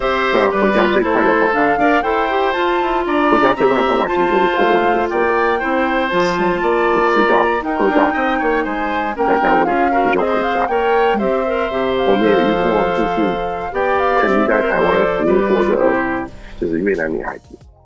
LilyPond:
<<
  \new Staff \with { instrumentName = "flute" } { \time 4/4 \tempo 4 = 118 e''4 d''4 c''4 f''4 | g''4 a''4 ais''2 | a''4 f''4 g''2 | a''2 ais''4 g''4~ |
g''4 gis''4 g''4 f''4 | dis''8 f''8 g''4 e''4. f''8~ | f''2. g''8 f''8 | e''4 d''2 c''4 | }
  \new Staff \with { instrumentName = "oboe" } { \time 4/4 c''4 b'4 a'4. d''8 | c''2 d''4 e''4 | c''2 d''4 c''4~ | c''4 d''2 ais'4 |
dis''8 cis''8 c''4 ais'4 gis'8 ais'8 | c''4 cis''4 c''2~ | c''2. d''4~ | d''8 c''4. b'4 g'4 | }
  \new Staff \with { instrumentName = "clarinet" } { \time 4/4 g'4. f'8 e'4 d'8 ais'8 | a'8 g'8 f'2 g'4 | f'2. e'4 | f'2. dis'4~ |
dis'2 cis'8 dis'8 f'8 fis'8 | gis'4 ais'4 g'8 ais'8 g'4 | a'2. g'4~ | g'8 a'16 ais'16 a'4 g'8 f'8 e'4 | }
  \new Staff \with { instrumentName = "bassoon" } { \time 4/4 c'4 g4 a4 d8 d'8 | e'4 f'8 e'8 d'4 c'4 | f'4 a4 ais4 c'4 | f4 ais2 dis'8 d'8 |
c'8 ais8 gis4 ais8 c'8 cis'4 | c'4 ais4 c'4 c4 | f2. b4 | c'4 f4 g4 c4 | }
>>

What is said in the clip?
那回家最快的方法是什么？回家最快的方法其实就是透过你的舌头，是你吃到喝到。家乡味，你就回家了。嗯，我们也遇过，就是曾经在台湾服务过的，就是越南女孩子。